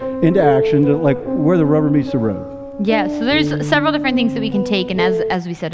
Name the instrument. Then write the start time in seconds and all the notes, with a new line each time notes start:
tuba
0.00 C4
0.41 A3
0.82 B3
1.25 C4
2.05 C#4
2.88 D4
3.31 D3
3.72 D4
4.10 C4
4.51 B3
4.95 A3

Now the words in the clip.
into action, to like where the rubber meets the road. Yeah, so there's several different things that we can take, and as as we said